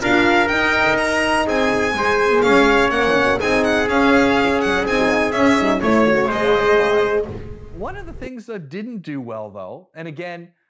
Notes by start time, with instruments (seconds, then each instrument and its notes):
0.00 double bass D4, horn F4, trumpet A#4, violin F5
0.48 double bass D#4, horn D#4, violin G5
0.97 violin A#5
1.46 double bass C4, trumpet G#4, violin G#5
1.93 double bass G#3, horn G#4, trumpet C5
2.41 double bass C#4, trumpet C#5, violin F5
2.90 double bass A#3, horn C#4, violin F#5
3.39 double bass C4, horn D#4, trumpet G#4, violin G#5
3.64 violin F#5
3.87 double bass C#4, horn C#4, violin F5
4.60 violin F#5
4.85 double bass C4, horn D#4, violin G#5
5.31 double bass C#4, horn C#4, violin E5
5.56 horn D#4
5.79 double bass A3, horn E4, trumpet C#5, violin C#5
6.06 horn F#4
6.27 double bass G#3, horn G#4, trumpet C5, violin D#5